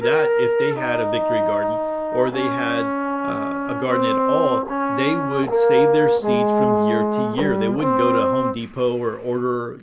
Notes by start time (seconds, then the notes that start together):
0.00 A#4
0.76 D#4
2.32 C#4
3.87 C4
4.68 C#4
5.48 A#3
6.21 G#3
7.40 G3
7.79 C4